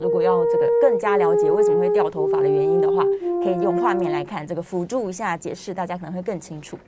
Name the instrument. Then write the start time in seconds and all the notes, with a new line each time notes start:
horn
0.00 A#4
1.02 G#4
2.15 G4
3.20 F4